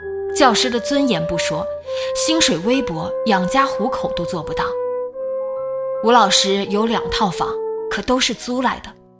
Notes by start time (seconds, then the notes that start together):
0.00 G4
0.75 D5
1.84 C5
2.59 B4
2.93 C5
4.39 B4
5.13 C5
6.63 A#4
7.29 A4